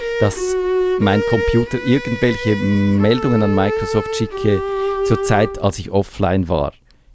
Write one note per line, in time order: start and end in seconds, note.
0.00 0.33 A#4
0.36 1.01 F#4
1.01 1.66 A#4
1.66 2.98 B4
2.99 4.30 A4
4.31 5.63 G4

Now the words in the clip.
dass mein Computer irgendwelche Meldungen an Microsoft schicke zur Zeit, als ich offline war.